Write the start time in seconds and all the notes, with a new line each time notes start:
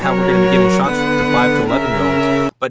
0.00 F#3 F#4 A#4 C#5
0.83 D3 B3 B4 F#5
1.65 C#3 C#4 A#4 E5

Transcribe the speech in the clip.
how we're going to be giving shots to five to 11 year olds. But